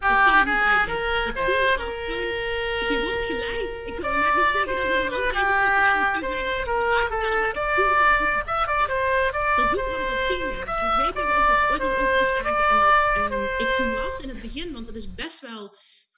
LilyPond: \new Staff \with { instrumentName = "oboe" } { \time 4/4 \tempo 4 = 135 g'4 gis'4 ais'4 c''4 | ais'1~ | ais'4 d''4. c''4 b'8 | g'2 c''4 ais'4 |
a'4 d''2 e''8 d''8 | c''4 d''4 c''2 | e''4 d''4. c''4. | d''2 c''2 | }